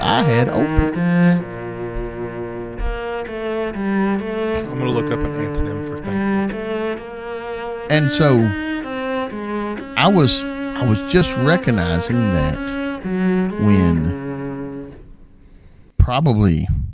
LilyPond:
\new Staff \with { instrumentName = "cello" } { \time 4/4 \tempo 4 = 129 ais4 dis4 f4 ais,4~ | ais,2 ais4 a4 | g4 a4 d2~ | d4 g4 a4 ais4~ |
ais4 d'4 dis'4 c'4 | gis4 cis'2. | c'4 ais4 c'4 cis'4 | fis4 gis4 cis2 | }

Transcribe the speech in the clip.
I had open. I'm going to look up an antonym for thankful. and so i was i was just recognizing that when probably